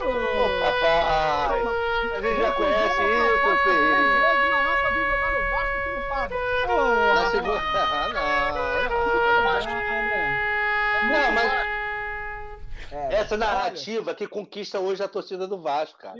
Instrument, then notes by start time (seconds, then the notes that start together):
oboe
0.00 B4
1.49 A#4
2.22 C#5
6.30 B4
6.67 A#4
7.44 D#5
8.14 C#5
8.54 B4
8.89 A#4
9.64 G#4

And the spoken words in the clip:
Ô, oh, papai. A gente já conhece isso, Ferreirinha. vezes maior para vir jogar no Vasco que não paga. Porra, Na segunda. não, não, não. Dá, né? É muito não, mas. É, Essa narrativa que conquista hoje a torcida do Vasco, cara.